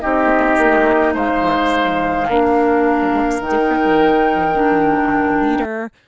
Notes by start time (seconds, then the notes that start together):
0.00 C4 D#4 G4 D#5
0.57 A#3
1.14 G#3 C5 F5
2.28 A#3 D4 A#4
3.40 D#3 D#4 G5
4.54 D4